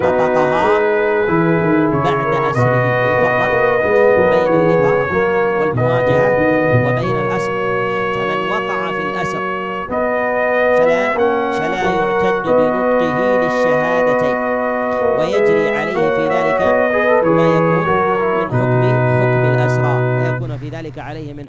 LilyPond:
<<
  \new Staff \with { instrumentName = "trumpet" } { \time 4/4 \tempo 4 = 94 b'2. cis''4 | dis''2. cis''4~ | cis''4 dis''2 cis''4~ | cis''2.~ cis''8 dis''8~ |
dis''4 e''8 fis''2 dis''8~ | dis''1 | e''4 fis''8 e''8 dis''4 cis''4~ | cis''4 b'2. | }
  \new Staff \with { instrumentName = "horn" } { \time 4/4 fis'4 gis'2~ gis'8 ais'8 | b'2~ b'8 ais'8 gis'4 | fis'1~ | fis'1~ |
fis'2~ fis'8 ais'4 b'8~ | b'1~ | b'4 cis''4. b'4. | ais'4 fis'2. | }
  \new Staff \with { instrumentName = "trombone" } { \time 4/4 dis'2 e'2 | fis'2 b2 | ais4 b2 ais4~ | ais2.~ ais8 b8~ |
b4. cis'4 fis'4.~ | fis'1 | gis'4 fis'4. gis'16 a'16 gis'4 | fis'8 e'8 dis'2. | }
  \new Staff \with { instrumentName = "tuba" } { \time 4/4 b4 gis4 e8 dis8 cis4 | b,4 b8 ais8 gis8 fis8 e8 cis8 | fis4 b,8 cis8 dis8 b,8 fis4~ | fis2.~ fis8 b8~ |
b4. ais4 fis4 b8~ | b2.~ b8 ais8 | gis4 ais4 b4 e4 | fis4 b,2. | }
>>